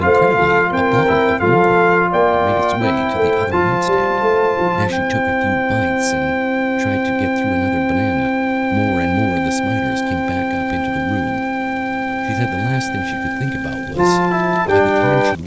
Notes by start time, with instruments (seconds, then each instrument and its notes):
0.00 tuba A3, trombone F4, horn C5, trumpet F5
0.35 tuba F3, horn A4
0.71 tuba C4, horn A#4, trumpet G5
1.07 trombone E4
1.39 tuba F3, trombone F4, horn A4, trumpet F5
2.10 tuba A#3, horn D5, trumpet G5
2.80 tuba C4, trombone E4, horn C5
3.15 tuba A3
3.51 tuba F3, trombone F4, trumpet A5
3.87 tuba G3
4.21 tuba A3
4.59 tuba F3
4.87 tuba C4, trombone E4, trumpet G5
13.96 tuba F3, trombone F4, trumpet A5
14.31 trombone E4
14.67 tuba G3, trombone D4, trumpet G5
15.00 horn B4